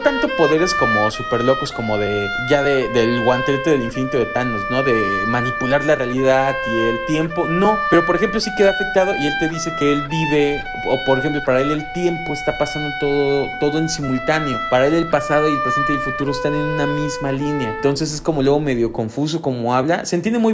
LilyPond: \new Staff \with { instrumentName = "oboe" } { \time 4/4 \tempo 4 = 107 ais'8 c''8 d''4 dis''4 f''4~ | f''4 c''2 d''4~ | d''2. c''4~ | c''4 d''2 fis''4 |
g''4 e''4 a''8 g''8 fis''4~ | fis''8 e''8 fis''2.~ | fis''4 e''2 d''4~ | d''4 b'2 a'4 | }